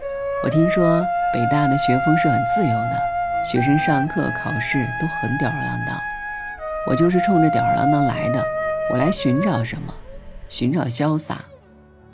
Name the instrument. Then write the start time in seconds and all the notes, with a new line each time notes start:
flute
0.00 C#5
0.50 D#5
1.00 F5
3.54 G5
4.06 G#5
6.58 D#5
7.11 F5
8.12 D#5
9.16 C#5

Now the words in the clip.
：“我听说北大的学风是很自由的，学生上课考试都很吊儿郎当，我就是冲着吊儿郎当来的。”我来寻找什么？寻找潇洒。